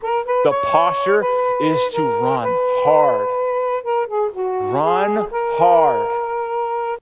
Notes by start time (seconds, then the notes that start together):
0.02 A#4
0.24 B4
0.48 C#5
1.19 B4
1.91 A#4
2.41 B4
3.83 A#4
4.07 G#4
4.31 F#4
4.80 G#4
5.30 A#4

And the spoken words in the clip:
The posture is to run hard. Run hard.